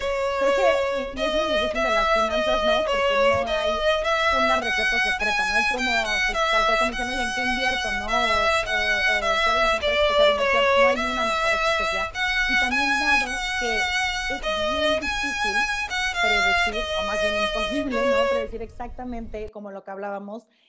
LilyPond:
\new Staff \with { instrumentName = "violin" } { \time 4/4 \tempo 4 = 104 cis''2 dis''4 e''4 | dis''4 cis''4 dis''4 e''4 | fis''4 gis''4 g''8 fis''8 e''4 | fis''2 e''4 fis''4 |
e''4 d''4 cis''4 e''4~ | e''4 fis''4 gis''4 fis''4~ | fis''4 dis''4 gis''4. fis''8 | f''4 dis''2 cis''4 | }